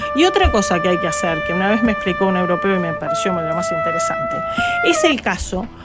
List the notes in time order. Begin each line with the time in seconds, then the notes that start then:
0.00 D5
3.05 E5
4.56 F5
4.94 D#5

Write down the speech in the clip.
Y otra cosa que hay que hacer, que una vez me explicó un europeo y me pareció lo más interesante, es el caso